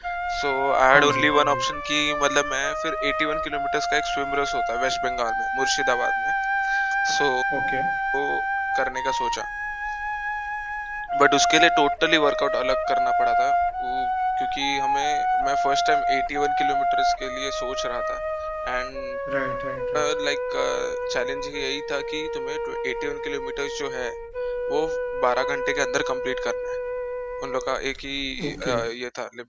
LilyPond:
\new Staff \with { instrumentName = "flute" } { \time 4/4 \tempo 4 = 69 f''4 c''4 d''4 dis''4 | f''2 g''2~ | g''2~ g''16 ais''8 gis''4~ gis''16~ | gis''8. f''4 dis''4 f''4 fis''16~ |
fis''8. gis''8 fis''8 f''4 fis''8 f''8 dis''16~ | dis''4.~ dis''16 cis''4 b'4~ b'16~ | b'8. ais'2.~ ais'16 | b'1 | }